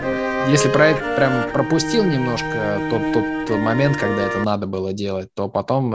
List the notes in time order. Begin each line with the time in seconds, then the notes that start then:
0.00 C4 G4 C5 D#5
0.49 G#3 G#4
0.98 A#3 D4 A#4 F5
1.48 D#3 D#4 G5
2.97 D#4
3.47 D4 F4 A#5
3.98 A#3 D5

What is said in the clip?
если проект прям пропустил немножко тот, тот момент, когда это надо было делать, то потом